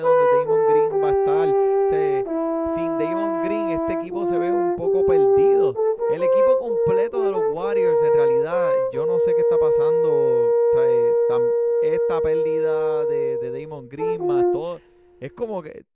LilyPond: \new Staff \with { instrumentName = "horn" } { \time 4/4 \tempo 4 = 131 b'4 a'4 g'2~ | g'4 e'2.~ | e'4 f'4. g'4.~ | g'8 a'8 ais'8 c''4 ais'4 g'8 |
a'8 ais'2 c''4 ais'8~ | ais'1~ | ais'1~ | ais'2~ ais'8 a'8 f'4 | }